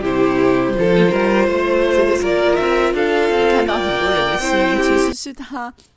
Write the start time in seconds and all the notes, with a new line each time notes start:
0.00 C3 E4 G4 C5
0.73 F3 F4 A4
1.10 G3 A#4
1.46 A3 C5
2.21 A#3 A#4 D5
2.56 C4 E5
2.93 D4 A4 F5
3.29 C4
3.67 A#3 D5 G5
4.39 C4 E4 C5
4.76 G4